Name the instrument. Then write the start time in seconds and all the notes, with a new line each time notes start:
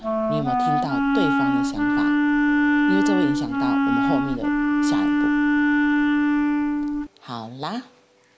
clarinet
0.00 A3
0.43 B3
0.85 C#4
1.74 D4
3.48 C#4
4.40 D4